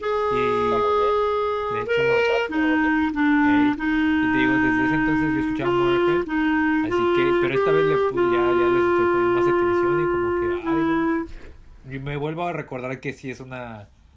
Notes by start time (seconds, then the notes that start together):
0.00 G#4
1.86 A#4
2.49 D#4
3.13 D4
3.77 D#4
5.61 F4
6.26 D#4
6.88 F4
7.51 G4
8.13 F4
10.62 E4